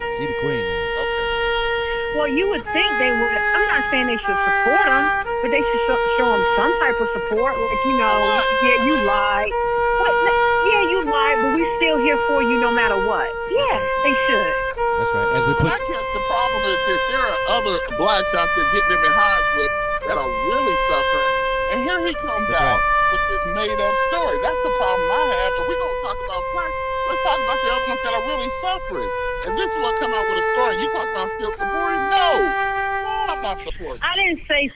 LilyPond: \new Staff \with { instrumentName = "oboe" } { \time 4/4 \tempo 4 = 57 ais'2~ ais'8 gis'4. | g'4 ais'2 c''4~ | c''4 ais'4. a'8 ais'4~ | ais'4 c''4 ais'4 c''4~ |
c''4 d''2 c''4~ | c''4 d''4. c''8 b'4~ | b'4 c''2~ c''8 b'8 | a'2 g'2 | }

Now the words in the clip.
She the queen now. Okay. Well, you would think they would. I'm not saying they should support him, but they should show, show him some type of support. Like you know, What? yeah, you lied. What? No, yeah, you lied, but we're still here for you no matter what. Yes, right. they should. That's right. As we But put, I guess the problem is that there are other blacks out there getting them behinds whipped that are really suffering. And here he comes That's out with this made up story. That's the problem I have. If we're going to talk about blacks, let's talk about the other ones that are really suffering. And this one come out with a story, and you talking about still supporting? No. No, I'm not supporting. I didn't say.